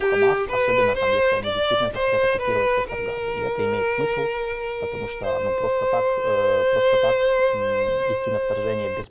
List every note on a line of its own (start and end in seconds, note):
0.00 0.47 G4
0.48 0.95 B4
0.95 1.42 C5
1.43 1.90 D5
1.94 2.39 C5
2.39 2.86 B4
2.87 5.23 A#4
5.23 9.03 C5